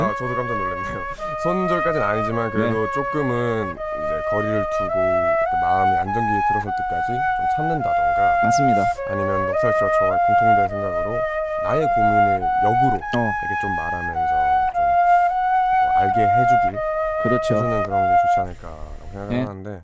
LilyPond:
\new Staff \with { instrumentName = "flute" } { \time 4/4 \tempo 4 = 104 cis''2 dis''2 | cis''2~ cis''8 dis''4.~ | dis''8 e''4 fis''4 gis''4 fis''8~ | fis''4. f''2 cis''8~ |
cis''8 dis''4 f''4 dis''4.~ | dis''8 f''4 fis''4 gis''4.~ | gis''8 fis''4 f''4 fis''4. | f''4 dis''2 f''4 | }